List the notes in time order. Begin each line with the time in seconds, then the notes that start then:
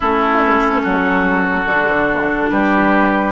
0.00 A3 C#4 E4 A4
0.83 F#3 F#4
1.65 D3 D4
2.49 G3 G4 B4